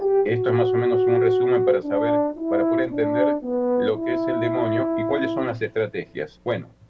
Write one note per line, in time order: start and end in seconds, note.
0.00 0.26 G4
0.27 1.83 F#4
1.83 2.35 D4
2.36 2.89 E4
2.91 3.41 D4
3.41 3.93 B3
3.93 5.51 E4